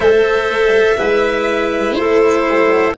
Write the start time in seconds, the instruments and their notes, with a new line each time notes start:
0.00 tuba A3, cello A4, clarinet C5, violin E5
0.97 tuba G#3, cello E4, clarinet B4
1.94 tuba A3, clarinet A4, violin C5